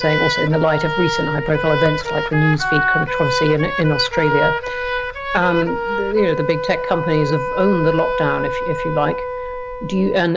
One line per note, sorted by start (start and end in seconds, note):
0.00 0.50 B4
0.51 1.52 A#4
1.52 2.04 B4
2.04 2.30 A#4
2.31 2.56 G#4
2.58 3.06 F#4
3.06 3.57 B4
3.58 3.83 C#5
3.83 4.09 B4
4.11 4.62 A#4
4.62 5.13 B4
5.14 5.40 C#5
5.41 5.65 B4
5.65 6.14 A#4
6.14 10.23 B4